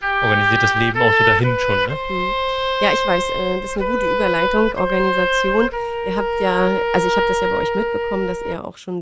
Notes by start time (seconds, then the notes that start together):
0.01 G4
0.94 A4
1.43 B4
1.88 C5
3.79 B4
4.76 C5
5.71 A#4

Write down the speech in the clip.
organisiert das Leben auch so dahin schon, ne? Hm. Ja, ich weiß, äh, das ist eine gute Überleitung, Organisation. Ihr habt ja, also ich habe das ja bei euch mitbekommen, dass ihr auch schon